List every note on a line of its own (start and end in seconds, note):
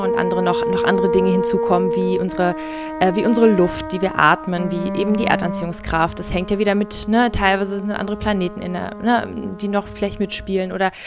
0.00 2.26 A#3
2.26 4.52 D#4
4.55 5.67 G3
5.67 10.76 G#3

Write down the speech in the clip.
und andere noch, noch andere Dinge hinzukommen, wie unsere, äh, wie unsere Luft, die wir atmen, wie eben die Erdanziehungskraft. Das hängt ja wieder mit, ne? teilweise sind andere Planeten, in der, ne? die noch vielleicht mitspielen oder